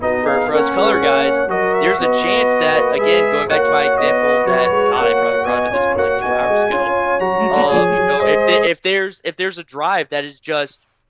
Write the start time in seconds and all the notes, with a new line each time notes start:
0.00 B3 D#4 F#4 D#5
0.22 G#4 F5
0.50 A#3 C#4 A#4 F#5
0.74 G#3 B4
1.00 A#3 C#5
1.48 F#3 F#4 A#4 D#5
1.74 E5
1.99 B3 B4 D#5
2.73 A#3
2.96 G#3 G#4 E5
3.45 A#3 F#4 C#5 F#5
3.97 B3 D#5
4.20 B4
4.45 F#3 C#5
4.70 G#3
4.96 A#3 C#5 F#5
5.45 B3 D#5 G#5
5.71 C#4 F4 C#5
5.95 A#3 F#4 F#5
6.21 B3 D#5 G#5
6.48 G#3
6.69 C#4 F4 C#5
7.20 F#3 F#4 A#5
7.67 F3 G#4 G#5
7.97 F#3
8.19 G#3 C5 D#5